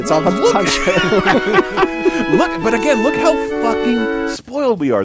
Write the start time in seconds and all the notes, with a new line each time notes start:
0.00 C#4 G#4 C#5 E5
0.87 D#4 F#4 F#5
1.32 B4
1.73 E4 G#5
2.60 F#4 A4 A5
3.03 C#4
3.48 D4 F#4 F#5
3.93 C#4 E4